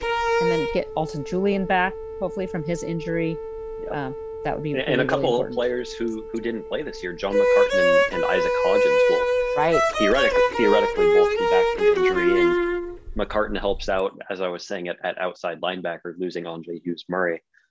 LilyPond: \new Staff \with { instrumentName = "violin" } { \time 4/4 \tempo 4 = 148 ais'2 a'2~ | a'1~ | a'1~ | a'1~ |
a'2 b'4 cis''4 | b'1 | e''8 dis''8 cis''8 b'8 ais'4 gis'4 | ais'4 gis'8 fis'8 f'2 | }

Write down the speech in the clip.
And then get Alton Julian back, hopefully from his injury. Yep. Um, that would be and, really, and a couple really of players who who didn't play this year, John McCartan and, and Isaac Hodgins will right theoretically theoretically both be back from injury and McCartan helps out as I was saying at, at outside linebacker losing Andrzej Hughes Murray.